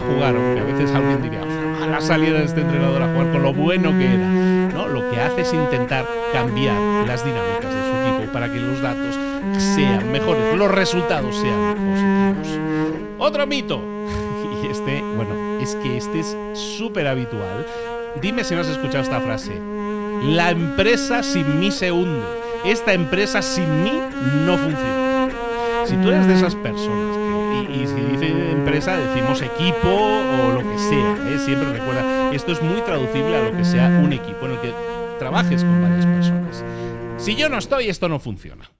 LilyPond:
\new Staff \with { instrumentName = "cello" } { \time 4/4 \tempo 4 = 51 b,8 cis8 dis4 e4 fis4 | b4 ais8 gis8 ais8 c'8 cis'4 | g8 a8 ais8 gis8 g8 dis8 gis4~ | gis2~ gis8 ais4 c'8~ |
c'8 gis4 cis'4 ais4 c'8~ | c'8 cis'8 c'8 ais8 fis8 gis4 cis8~ | cis8 c'8 ais8 c'8 gis8 cis'8 c'8 ais8 | a8 f8 ais4 f4 ais,4 | }